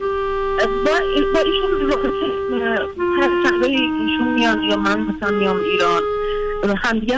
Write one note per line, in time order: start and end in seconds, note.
0.00 2.95 G4
2.96 3.70 F4
3.70 5.18 D#4
5.21 6.67 G#4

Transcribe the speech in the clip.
با, با ایشون هر چند وقتی ایشون میان یا من مثلا میام ایران همدیگه